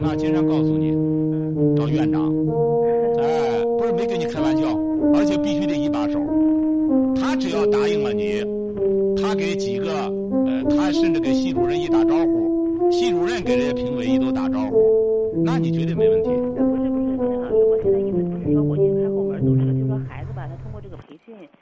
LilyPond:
\new Staff \with { instrumentName = "tuba" } { \time 4/4 \tempo 4 = 96 dis2~ dis8 d8 dis4 | ais2. dis'4 | d'2 dis'4 c'4 | gis2 g2~ |
g8 c'8 d'8 e'8 c'8 f'8 e'4~ | e'8 f'4 b4 c'4 a8~ | a8 e4 a8 b8 c'4 b8 | a8 g8 f8 d8 g4 c4 | }